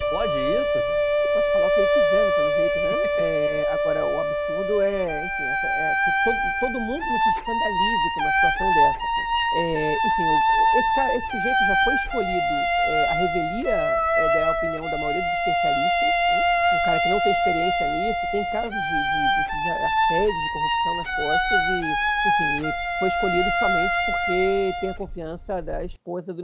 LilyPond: \new Staff \with { instrumentName = "violin" } { \time 4/4 \tempo 4 = 77 d''1~ | d''2~ d''8 g''4.~ | g''4 a''8 ais''4 g''8 a''8 ais''8~ | ais''8 a''2 g''4 f''8~ |
f''4. e''4. f''4~ | f''1 | g''4 a''4 ais''4 fis''4 | gis''4 f''2. | }